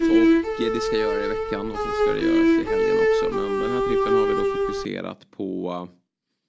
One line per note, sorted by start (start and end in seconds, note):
0.00 0.43 E4
0.43 1.74 A4
1.74 2.18 G#4
2.20 2.64 E4
2.66 3.31 A4
3.31 4.85 G4